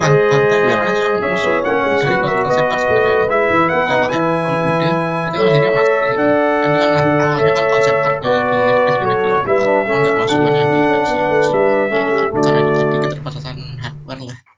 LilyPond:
<<
  \new Staff \with { instrumentName = "trumpet" } { \time 4/4 \tempo 4 = 146 dis''2. e''4 | fis''4. e''8 dis''2 | e''4 fis''4 gis''2~ | gis''4 e''2 fis''4~ |
fis''2 e''2 | d''2 cis''4 e''4~ | e''4 fis''2. | e''2 d''2 | }
  \new Staff \with { instrumentName = "horn" } { \time 4/4 c''2. cis''4~ | cis''4 b'8 ais'8 b'2~ | b'1~ | b'4 cis''2 d''4~ |
d''2 cis''2 | b'2 a'4 b'4 | a'2. b'4~ | b'4 a'8 g'8 fis'2 | }
  \new Staff \with { instrumentName = "trombone" } { \time 4/4 gis'1 | cis'4 fis'2. | e'4. dis'8 e'2~ | e'2 a'2~ |
a'1 | fis'2. e'8 d'8 | cis'4 d'2.~ | d'4 cis'4 a2 | }
  \new Staff \with { instrumentName = "tuba" } { \time 4/4 gis2. cis'8 b8 | ais8 gis8 fis4 b4 a4 | gis8 e8 b4 e2~ | e4 a2 d'4~ |
d'4 d4 a2 | b2 fis4 g4 | a4 d4 d'8 cis'8 b8 a8 | g4 a4 d2 | }
>>